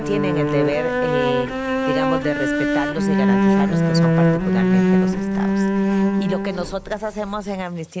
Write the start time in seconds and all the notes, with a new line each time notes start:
0.00 D3
0.74 B3
1.49 C4
2.22 D4
2.95 G3
3.69 E3
4.39 F#3
5.16 G3